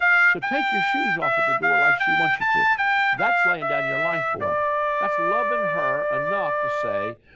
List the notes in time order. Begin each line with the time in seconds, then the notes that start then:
0.00 F5
0.41 G5
1.20 E5
1.61 F5
1.99 G5
2.40 A5
2.77 G5
3.18 F5
3.60 E5
4.39 D5